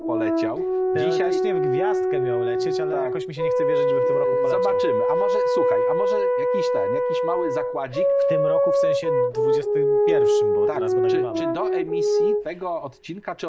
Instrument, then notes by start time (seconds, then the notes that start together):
horn
0.00 E4
0.54 F#4
3.36 B4
7.92 C#5
9.02 B4
9.33 A4
9.61 G#4
10.73 F#4
11.29 E4
11.58 F#4
11.87 G#4